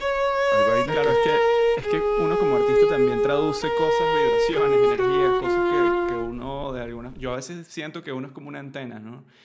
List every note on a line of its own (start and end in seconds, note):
0.00 0.87 C#5
0.87 1.78 A#4
1.83 3.61 G#4
3.61 4.52 A#4
4.53 4.98 G#4
4.98 5.43 F#4
5.43 6.33 F4